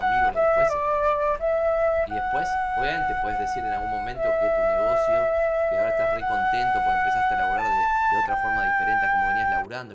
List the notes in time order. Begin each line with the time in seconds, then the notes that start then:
0.00 F#5
0.34 E5
0.69 D5
1.39 E5
2.08 F#5
4.14 E5
6.19 F#5
7.57 A5
8.27 G5